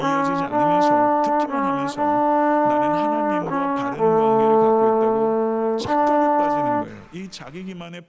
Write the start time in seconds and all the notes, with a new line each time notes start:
0.00 C#4
0.50 D4
1.48 C#4
1.95 D4
3.49 C#4
3.96 A3
5.87 D4